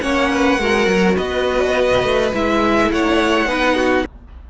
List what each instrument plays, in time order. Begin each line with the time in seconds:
0.00 cello A#3, viola C#4, violin C#5 F#5
0.31 violin B4
0.58 cello G#3, viola F#4, violin A#4
0.86 cello F#3
1.15 cello B3, violin B4 D#5
2.03 cello A3
2.33 cello G#3, viola E4, violin E5
2.91 cello A3, violin C#5 F#5
3.46 cello B3, viola D#4, violin B4
3.75 violin F#4